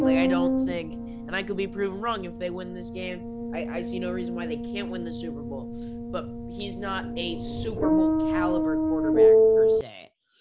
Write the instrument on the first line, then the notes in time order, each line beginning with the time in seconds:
tuba
0.00 C4
0.66 A#3
7.82 D#4
9.14 A3